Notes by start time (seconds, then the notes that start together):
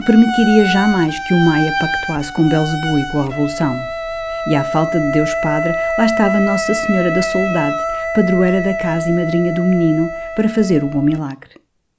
0.00 F#5
1.08 G5
2.20 F#5
3.29 E5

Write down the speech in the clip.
permitiria jamais que o Maia pactuasse com Belzebu e com a Revolução. E à falta de Deus Padre, lá estava Nossa Senhora da Soldade, padroeira da casa e madrinha do menino, para fazer o bom milagre.